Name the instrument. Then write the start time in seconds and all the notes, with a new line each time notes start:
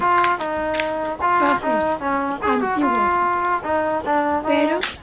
trombone
0.00 F4
0.38 D#4
1.21 F4
1.62 D#4
2.00 C#4
2.42 G#4
2.61 F#4
2.81 F4
3.63 D#4
4.05 D4
4.43 D#4